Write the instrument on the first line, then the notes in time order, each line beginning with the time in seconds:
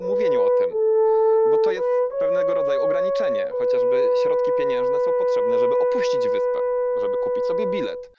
horn
0.00 B4
0.70 A4
1.76 B4
2.10 C#5
3.50 B4